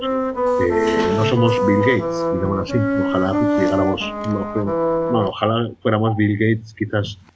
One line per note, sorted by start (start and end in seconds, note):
0.00 0.33 C4
0.34 0.67 B3
0.69 1.34 A3
1.34 1.98 B3
1.98 2.63 E3
2.67 3.30 C#4
3.30 3.96 D4
4.00 4.65 G#3
4.65 5.30 E3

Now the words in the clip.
generar. Eh, no somos Bill Gates, digamos así. Ojalá llegáramos, no, bueno, ojalá fuéramos Bill Gates, quizás